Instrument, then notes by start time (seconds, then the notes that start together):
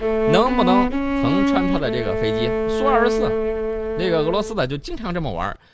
viola
0.00 A3
0.47 B3
0.90 C#4
1.82 A3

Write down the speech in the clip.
能不能横穿他的这个飞机？苏二十四，那个俄罗斯的就经常这么玩，